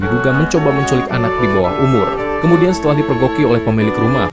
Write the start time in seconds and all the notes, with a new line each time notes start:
0.00 F#3 A3 C#4 F#4
0.26 G#3 B3
0.52 A3 C#4 F#4 C#5
0.81 G#3
1.08 F#3 F#4 A4 D5
1.35 E3
1.62 D3 G4 E5
1.89 C#3
2.16 D3 D5
2.42 F#3 F#4
2.69 A3 E4 C#5
3.77 B3 D4 F#4 D5
4.06 G#4